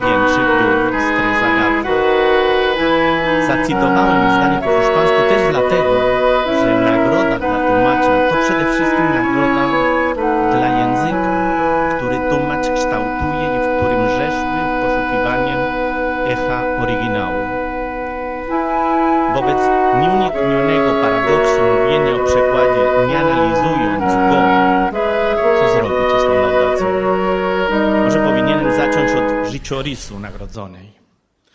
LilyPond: <<
  \new Staff \with { instrumentName = "flute" } { \time 4/4 \tempo 4 = 65 b'2 fis''4 gis''4 | fis''4 e''4 dis''4 e''4 | fis''4 gis''2 fis''4 | gis''4 fis''2.~ |
fis''1 | gis''4 fis''4 e''2 | dis''4 gis''4 fis''4 e''4 | dis''4 cis''4 dis''4 b'4 | }
  \new Staff \with { instrumentName = "oboe" } { \time 4/4 fis'4 gis'4 b'2 | ais'4 cis''4 b'4. ais'8 | b'2 cis''4 b'4~ | b'1~ |
b'1~ | b'2 cis''2 | b'2 ais'4 b'8 cis''8 | dis''8 b'8 ais'2 gis'4 | }
  \new Staff \with { instrumentName = "clarinet" } { \time 4/4 dis'4. e'8 fis'4 e'8 dis'8 | cis'4 fis'2 e'4 | dis'4 e'2 dis'4 | e'4 dis'2.~ |
dis'1 | e'4 fis'4 gis'4 fis'4~ | fis'4 e'8 dis'8 cis'4 gis'4 | fis'2 dis'2 | }
  \new Staff \with { instrumentName = "bassoon" } { \time 4/4 b8 ais8 gis4 dis4 e4 | fis4 ais4 b4 cis'4 | b4 e'8 dis'8 cis'8 b8 a8 gis8 | fis8 e8 b2.~ |
b1 | e'4 dis'4 cis'4 ais4 | b4 e4 fis4 gis8 ais8 | b4 fis4 g4 gis4 | }
>>